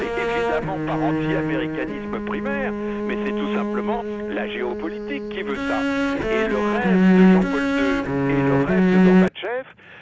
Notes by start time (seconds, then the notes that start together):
0.00 A#3
0.63 D#3
1.87 G#3
5.54 C#4
6.22 A3
6.49 G#3
6.83 F#3
7.42 C#4
8.06 C#3
8.67 F#3